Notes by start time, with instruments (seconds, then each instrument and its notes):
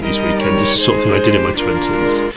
0.00 cello G3, viola D#4, violin A#4 D#5
0.39 violin C#5
0.76 cello G#3, violin G#4 C5
1.36 violin G4
1.54 cello A#3, viola D4, violin F4 A#4
1.96 cello G#3